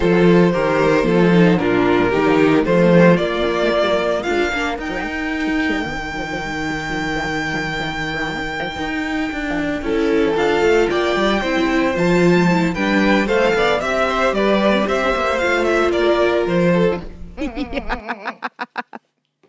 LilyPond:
<<
  \new Staff \with { instrumentName = "violin" } { \time 4/4 \tempo 4 = 113 c''2. ais'4~ | ais'4 c''4 d''2 | f''4 g''2.~ | g''1~ |
g''2.~ g''8 f''8~ | f''8 g''2 a''4. | g''4 f''4 e''4 d''4 | e''4 f''8 e''8 d''4 c''4 | }
  \new Staff \with { instrumentName = "violin" } { \time 4/4 a'4 ais'4 a'4 f'4 | g'4 f'2. | ais'1~ | ais'1~ |
ais'2~ ais'8 a'4.~ | a'8 d''4 c''2~ c''8 | b'4 c''8 d''8 e''8 c''8 b'4 | c''2 ais'4. a'8 | }
  \new Staff \with { instrumentName = "viola" } { \time 4/4 f'4 g'4 f'8 dis'8 d'4 | dis'4 a4 ais2 | f'8 d'8 dis'2.~ | dis'1~ |
dis'2~ dis'8 e'4 f'8~ | f'4. e'4 f'4 e'8 | d'4 a'4 g'2~ | g'4 f'2. | }
  \new Staff \with { instrumentName = "cello" } { \time 4/4 f4 dis4 f4 ais,4 | dis4 f4 ais2 | d'8 ais8 dis'2 dis4~ | dis1~ |
dis8 dis'4 d'4 cis'4 d'8 | a8 ais8 g8 c'4 f4. | g4 a8 b8 c'4 g4 | c'8 ais8 a4 ais4 f4 | }
>>